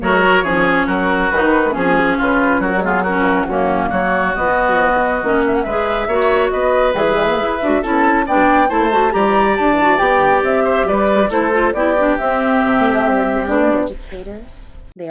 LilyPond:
<<
  \new Staff \with { instrumentName = "flute" } { \time 4/4 \tempo 4 = 138 cis''2 ais'4 b'4 | gis'4 b'4 ais'8 gis'8 ais'4 | fis'4 cis''4 dis''2~ | dis''8 e''16 fis''16 e''2 dis''4 |
e''2 a''4 g''4 | a''4 ais''4 a''4 g''4 | e''4 d''4 c''4 d''4 | e''2. d''4 | }
  \new Staff \with { instrumentName = "oboe" } { \time 4/4 ais'4 gis'4 fis'2 | gis'4 f'4 fis'8 f'8 fis'4 | cis'4 fis'2.~ | fis'4 b'4 cis''4 b'4~ |
b'2 a'4 d''4 | c''4 d''2.~ | d''8 c''8 b'4 a'4 g'4~ | g'1 | }
  \new Staff \with { instrumentName = "clarinet" } { \time 4/4 fis'4 cis'2 dis'4 | cis'2~ cis'8 b8 cis'4 | ais2 b2 | cis'4 gis'4 fis'2 |
gis'4. fis'8 e'4 d'4 | e'8 fis'8 g'4. fis'8 g'4~ | g'2 e'8 f'8 e'8 d'8 | c'2. d'4 | }
  \new Staff \with { instrumentName = "bassoon" } { \time 4/4 fis4 f4 fis4 dis4 | f4 cis4 fis2 | fis,4 fis4 b2 | ais4 gis4 ais4 b4 |
e4 e'8 d'8 cis'4 b4 | a4 g4 d'4 b4 | c'4 g4 a4 b4 | c'4 c4 c'4 b4 | }
>>